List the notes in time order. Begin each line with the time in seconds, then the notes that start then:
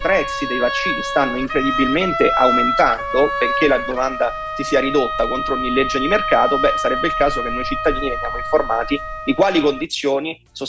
0.00 C#5
1.48 D#5
1.99 E5
2.96 C#5
3.94 D#5